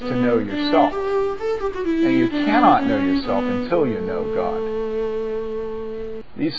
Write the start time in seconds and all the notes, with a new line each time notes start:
0.00 B3
0.50 D4
0.91 G4
1.39 A4
1.60 G4
1.74 F#4
1.84 E4
2.30 D4
2.76 C#4
3.22 B3
3.70 A3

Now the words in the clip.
to know yourself. And you cannot know yourself until you know God. These